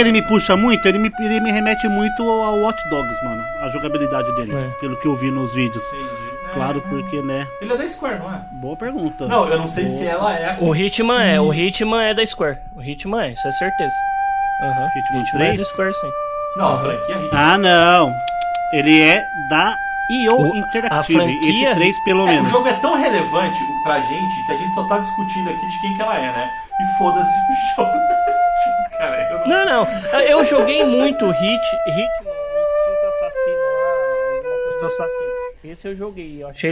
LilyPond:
\new Staff \with { instrumentName = "flute" } { \time 4/4 \tempo 4 = 54 e''4 fis''4 e''4. d''8 | cis''2. fis''4~ | fis''1 | g''2 d''2 |
f''4 g''2 a''4~ | a''1 | g''4 f''4 e''4 d''4 | e''4 d''4 c''4 b'4 | }